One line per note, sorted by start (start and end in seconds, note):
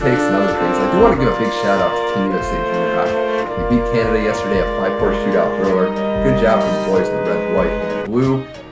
0.00 0.57 D4
0.00 1.15 D4
0.00 1.15 F4
0.00 1.14 A4
0.57 1.15 C4
1.15 2.31 A#3
1.15 5.76 F4
1.15 2.30 A#4
1.15 2.29 D5
2.29 3.47 A3
2.29 3.45 C5
3.46 4.63 A#3
3.46 6.92 A#4
3.46 5.76 D5
4.64 5.77 G#3
5.76 6.90 G3
5.76 8.06 D#4
5.76 6.92 D#5
6.90 8.06 G#3
6.90 8.06 G#4
6.90 8.06 B4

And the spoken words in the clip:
takes and other things. I do want to give a big shout out to Team USA Junior Hockey. They beat Canada yesterday, a 5 4 shootout thrower. Good job for the boys, the red, white, and blue.